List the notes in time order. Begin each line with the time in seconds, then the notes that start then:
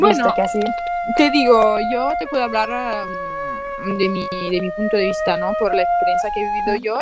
0.00 F5
2.24 C#5
4.52 D#5
5.66 F5
6.21 G#5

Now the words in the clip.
visto que así? Te digo, yo te puedo hablar... Um de mi, de mi punto de vista, ¿no? Por la experiencia que he vivido yo,